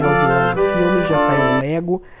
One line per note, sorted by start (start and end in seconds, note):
0.00 0.54 F3
0.00 0.54 A4
0.00 0.28 D5
0.00 0.55 F5
0.28 0.55 C5
0.54 1.08 G3
0.54 1.10 G4
0.54 1.09 B4
0.54 1.61 D5
1.10 1.36 D4
1.10 1.35 F4
1.10 1.61 A4
1.35 1.61 C4
1.35 1.61 E4